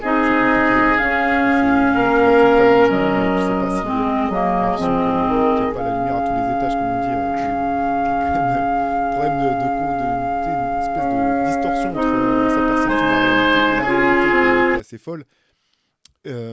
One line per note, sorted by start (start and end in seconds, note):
0.00 0.97 C4
0.00 0.98 D#4
0.00 1.90 G#4
0.00 0.97 D#5
0.97 3.83 C#4
0.97 1.94 C#4
0.97 2.88 F5
1.94 2.89 A#3
1.94 3.85 A#4
2.88 3.83 F#3
2.88 5.74 D#5
3.83 4.28 G#3
3.83 4.32 C4
3.83 12.88 G#4
4.28 4.76 F#3
4.28 4.78 A#3
4.78 5.27 F3
4.78 5.72 C4
5.27 5.73 D#3
5.72 10.95 C#3
5.72 11.91 C#4
5.72 11.93 F5
10.95 11.90 C#4
11.93 12.87 C4
11.93 13.85 D#4
11.93 12.87 D#5
12.87 13.81 G#3
12.87 13.82 C5
12.87 14.77 G#5
13.81 14.29 C#4
13.81 14.80 F4
13.81 14.77 G#4
14.30 14.78 C4